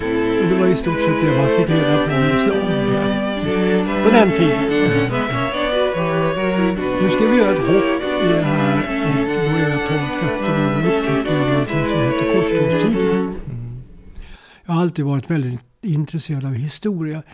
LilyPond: <<
  \new Staff \with { instrumentName = "violin" } { \time 4/4 \tempo 4 = 144 a'2 b'4 c''4 | d''4 e''4 d''2~ | d''4~ d''16 e''2 fis''8.~ | fis''16 e''4 d''4 cis''4.~ cis''16~ |
cis''16 b'2 cis''4 d''8.~ | d''16 e''2 fis''4.~ fis''16~ | fis''4 e''2 d''4 | e''8 d''8 cis''4 b'4 a'4 | }
  \new Staff \with { instrumentName = "violin" } { \time 4/4 e'2 b'4. a'8 | g'1~ | g'16 a'4 b'4 a'4.~ a'16~ | a'16 b'8 cis''4 b'4. ais'8.~ |
ais'16 fis'4. g'4. fis'8.~ | fis'16 b'4 a'2~ a'8. | b'2 a'8 g'8 fis'4 | b'4. a'4 gis'8 fis'4 | }
  \new Staff \with { instrumentName = "viola" } { \time 4/4 c'2 e'2 | d'4 c'4 b2 | d'2~ d'16 cis'4 d'8 cis'16~ | cis'16 b8 cis'8 d'8 fis'8 g'4 fis'8 e'16~ |
e'16 d'2 e'4 d'8.~ | d'4~ d'16 cis'4 d'4.~ d'16~ | d'2 cis'4 d'4 | e'2~ e'8 d'8 cis'4 | }
  \new Staff \with { instrumentName = "cello" } { \time 4/4 a,4 a4 gis4 a4 | b4 c'4 g2~ | g16 fis4 g4 a4 d8.~ | d16 gis8 ais8 b4 e4 fis8.~ |
fis16 b,4 b4 ais4 b8 a16~ | a16 g4 a4 d8. d'8 cis'8 | b8 a8 g4 a4 b8 a8 | gis4 a4 e4 fis4 | }
>>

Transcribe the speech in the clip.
Och det var i stort sett det man fick reda på om islam. Ja. På den tiden. Ja, ja. Nu ska vi göra ett hopp i det här och då är jag 12-13 och då upptäcker jag någonting som heter korstågstiden. Mm. Jag har alltid varit väldigt intresserad av historia.